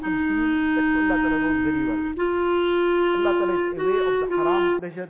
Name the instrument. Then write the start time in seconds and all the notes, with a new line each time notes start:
clarinet
0.00 D#4
2.16 F4
3.75 F#4
4.28 F4